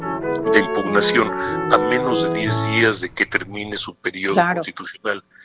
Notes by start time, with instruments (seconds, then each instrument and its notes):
0.00 tuba F#3, trombone C#4, horn E4, trumpet A4
0.21 tuba G#3, trombone B3, trumpet B4
0.42 tuba A3, trombone A3, trumpet C#5
0.64 horn F#4
0.82 tuba F3, trombone G#3, horn G#4
1.02 trumpet B4
1.21 tuba F#3, trombone C#4, horn F#4, trumpet A4
1.47 tuba E3
1.63 tuba D#3, trombone B3
2.04 tuba E3, horn E4, trumpet G#4
2.44 tuba A2, trombone C#4, trumpet A4